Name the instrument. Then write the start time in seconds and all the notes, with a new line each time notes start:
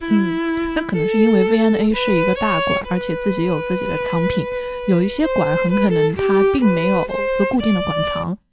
violin
0.01 E4
0.93 A4
1.92 B4
2.35 C#5
2.84 B4
5.22 C5
5.69 B4
5.89 A4
6.16 G4
6.61 B4
7.08 C5
7.59 D5